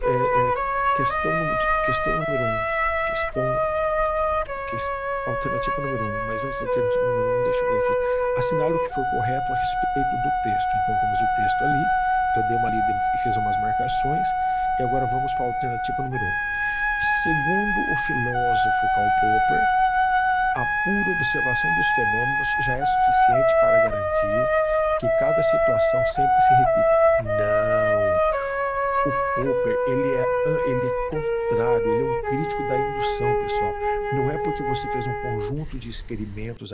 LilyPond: \new Staff \with { instrumentName = "flute" } { \time 4/4 \tempo 4 = 54 b'8 cis''8 dis''4 e''4 dis''4 | cis''2 b'2 | fis''1~ | fis''2~ fis''8 gis''4.~ |
gis''8 fis''2 gis''4.~ | gis''8 fis''8 e''8 dis''4 e''4 fis''8 | e''8 dis''4 cis''4 b'4. | ais'4 gis'2. | }